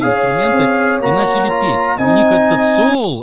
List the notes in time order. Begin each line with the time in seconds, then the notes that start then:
0.00 C#4 G#4 C#5 F5
0.51 C4
1.00 A#3 F#4 A#5
1.49 F4
1.97 C4 D#4 D#5 G#5